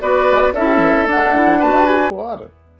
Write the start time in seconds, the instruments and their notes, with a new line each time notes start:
0.00 bassoon B3, clarinet F#4, oboe B4, flute D5
0.54 bassoon C#4, clarinet E4, oboe A4, flute E5
1.06 bassoon D4, clarinet D4, flute F#5
1.34 clarinet E4
1.59 clarinet F#4, oboe B4, flute A5
1.86 flute G#5